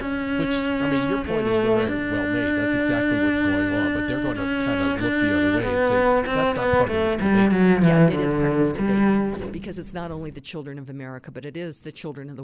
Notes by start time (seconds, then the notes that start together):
0.00 C#4
1.26 A3
1.87 D4
4.36 C#4
4.99 D4
5.62 B3
6.26 C4
6.56 B3
6.87 A3
7.20 G3
7.51 F#3
7.82 E3
8.12 D3
8.78 G3